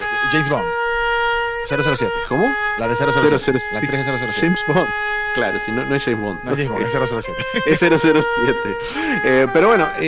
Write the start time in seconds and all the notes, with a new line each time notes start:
0.00 G#4
0.55 A#4
1.69 B4
1.97 A#4
2.30 G#4
2.82 A#4
3.41 G#4
6.65 A#4
7.23 C5
7.80 A#4
8.93 G#4
9.45 G4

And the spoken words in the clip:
Eh, James Bond. 007. ¿Cómo? La de 007. La actriz de 007. James Bond. Claro, si no, no es James Bond. No es James Bond, es, 007. Es 007. Eh, pero bueno,